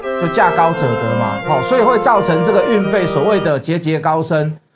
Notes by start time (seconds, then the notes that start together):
0.00 C4 G4 C5 E5
0.38 A#3
0.70 A3 C4 F5
1.06 G3
1.41 F3 F4 A#4
1.74 A4
2.12 A#3 A#4 D5
2.82 G3 G4 D#5